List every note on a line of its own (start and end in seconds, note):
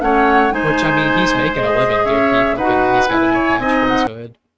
0.00 0.51 A3
0.00 0.50 C#4
0.00 0.54 C#5
0.00 0.52 F#5
0.50 2.04 G#3
0.50 1.53 D#4
0.50 2.04 C5
0.50 1.54 G#5
1.54 2.57 G#4
1.54 2.05 D#5
2.04 2.55 C#4
2.04 2.56 C#5
2.04 2.56 E5
2.56 3.08 D#4
2.56 3.07 F#4
2.56 3.33 B4
2.56 3.08 F#5
3.07 3.59 E4
3.07 3.58 E4
3.07 3.85 G#5
3.33 3.59 C#5
3.58 4.07 C4
3.58 4.07 D#4
3.58 4.07 D#5
3.88 4.07 F#5